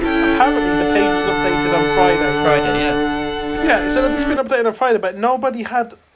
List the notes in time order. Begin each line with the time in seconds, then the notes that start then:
0.00 C#4 E4 A4 G5
0.42 D4 F#5
1.25 D3
3.56 D4
4.15 C#4